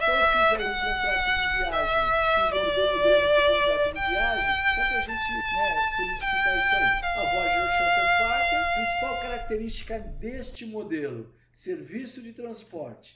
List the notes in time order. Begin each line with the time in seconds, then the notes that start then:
0.00 E5
0.59 F#5
1.72 E5
2.51 D5
3.95 G5
5.07 A5
6.20 G5
7.02 F5